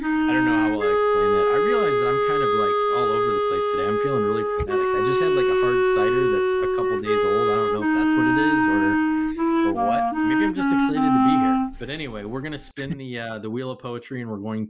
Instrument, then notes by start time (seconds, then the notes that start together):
clarinet
0.00 D#4
0.77 G#4
4.67 F#4
7.03 G#4
7.78 D#4
9.35 E4
9.73 A#3
10.12 D#4
10.55 C#4
10.92 C4